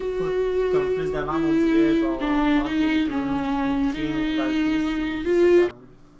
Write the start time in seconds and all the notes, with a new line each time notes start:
0.00 F#4
1.30 E4
2.21 D4
2.64 D#4
3.10 C#4
3.94 D#4
5.25 F4